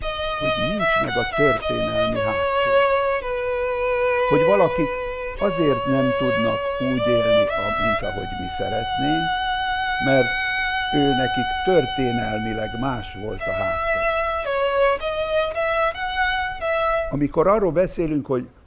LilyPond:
\new Staff \with { instrumentName = "violin" } { \time 4/4 \tempo 4 = 112 dis''4. e''8 fis''8 e''8 dis''4 | cis''2 b'2~ | b'2 cis''2~ | cis''4 d''4 e''4 fis''4~ |
fis''1~ | fis''1~ | fis''4 e''2 cis''4 | dis''4 e''8. fis''4~ fis''16 e''4 | }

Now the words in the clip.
hogy nincs meg a történelmi háttér. Hogy valakik azért nem tudnak úgy élni, mint ahogy mi szeretnénk, mert ő nekik történelmileg más volt a hátterük. Amikor arról beszélünk, hogy